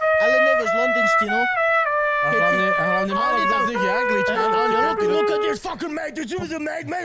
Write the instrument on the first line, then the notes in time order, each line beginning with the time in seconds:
trumpet
0.00 D#5
0.64 E5
1.27 F#5
1.55 E5
1.85 D5
3.10 C#5
3.74 B4
4.36 A4
4.97 G#4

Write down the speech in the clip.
ale nevieš londýnštinu. A Keď hlavne, si- a hlavne A málo kto z nich je angličan. a oni, look, look at this fucking mate, this is a mate, mate.